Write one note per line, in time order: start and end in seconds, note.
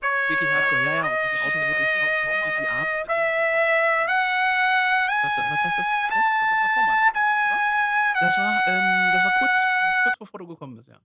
0.02 1.02 C#5
1.02 3.06 D#5
3.07 4.07 E5
4.07 5.08 F#5
5.08 6.10 G#5
6.10 7.12 A5
7.14 8.14 G#5
8.14 10.14 F#5